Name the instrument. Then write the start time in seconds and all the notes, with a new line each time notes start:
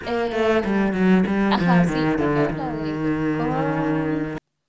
cello
0.03 A#3
0.32 A3
0.64 G3
0.92 F#3
1.26 G3
1.59 F3
1.88 D#3
2.18 D3
2.50 D#3